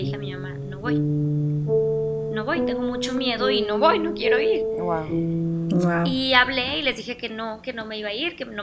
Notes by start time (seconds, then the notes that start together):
0.00 C#3
0.83 D3
1.66 A3
2.55 B3
3.37 G#3
4.21 A3
5.08 E3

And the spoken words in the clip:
dije a mi mamá, no voy. No voy, tengo mucho miedo y no voy, no quiero ir. Wow. Y hablé y les dije que no, que no me iba a ir, que no